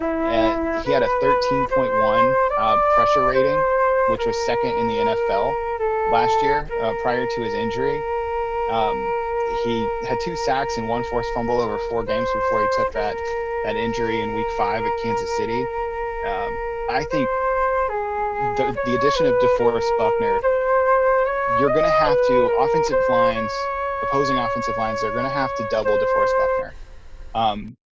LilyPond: \new Staff \with { instrumentName = "flute" } { \time 4/4 \tempo 4 = 72 e'4 b'4 c''4 d''4 | c''4 ais'2 a'4 | ais'1~ | ais'2~ ais'8 c''4 ais'8~ |
ais'1~ | ais'8 c''4 gis'4 cis''8 b'8 ais'8~ | ais'8 c''4 cis''8 dis''8 b'8 ais'8 c''8 | cis''2. c''4 | }